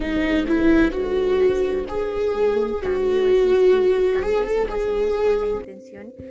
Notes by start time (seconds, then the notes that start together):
0.00 D#4
0.47 E4
0.91 F#4
1.88 G#4
2.82 F#4
4.22 G#4
4.44 A4
4.68 G#4